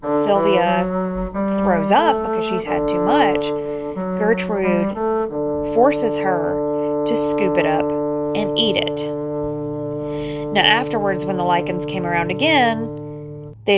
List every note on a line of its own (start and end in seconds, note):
0.02 0.33 D3
0.33 0.64 E3
0.64 1.30 F#3
1.33 1.96 G3
1.96 2.62 A3
2.65 3.94 D3
3.94 4.60 F#3
4.62 4.94 G3
4.94 5.27 A3
5.29 13.53 D3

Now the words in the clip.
Sylvia throws up because she's had too much, Gertrude forces her to scoop it up and eat it. Now, afterwards, when the Likens came around again, they